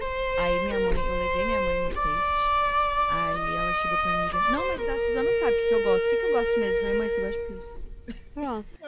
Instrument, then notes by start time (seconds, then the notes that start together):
viola
0.00 C5
0.71 A#4
0.96 C5
1.95 D5
3.36 D#5
4.32 D5
4.56 C5
4.77 A#4